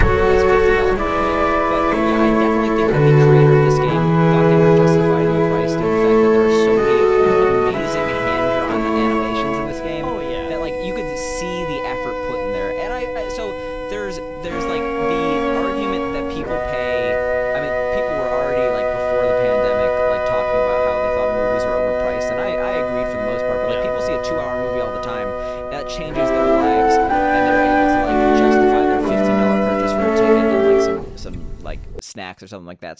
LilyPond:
<<
  \new Staff \with { instrumentName = "flute" } { \time 4/4 \tempo 4 = 62 cis''4 d''4 cis''4 b'4~ | b'2 cis''4 dis''4 | e''4 fis''2.~ | fis''1~ |
fis''4 dis''2.~ | dis''1~ | dis''2. e''8 fis''8 | g''4 fis''4 e''2 | }
  \new Staff \with { instrumentName = "viola" } { \time 4/4 a'4 b'4. a'4. | gis'2 a'2 | b'4 cis''4 b'2~ | b'2. cis''4~ |
cis''4 b'2.~ | b'1~ | b'2. g'8 a'8 | b'4 fis'4 b'4 a'8 g'8 | }
  \new Staff \with { instrumentName = "cello" } { \time 4/4 fis'4 e'2 fis'4 | e'2. fis'4 | e'2. dis'4~ | dis'2. cis'4~ |
cis'4 fis'2.~ | fis'1~ | fis'2. e'4 | d'2. cis'4 | }
  \new Staff \with { instrumentName = "double bass" } { \time 4/4 fis4 gis4 a4 d4 | e2 a4 gis8 fis8 | gis4 a4 b2~ | b2. ais4~ |
ais4 b2.~ | b1~ | b2. c'4 | b4 a4 g4 a4 | }
>>